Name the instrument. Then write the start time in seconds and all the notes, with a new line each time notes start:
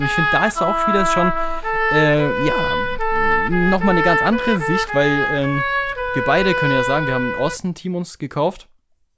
oboe
0.00 G#4
0.55 E4
1.62 A4
2.17 B4
2.99 A4
3.50 G#4
3.80 A4
4.31 B4
4.59 A4
4.87 G#4
5.42 C#5
5.96 B4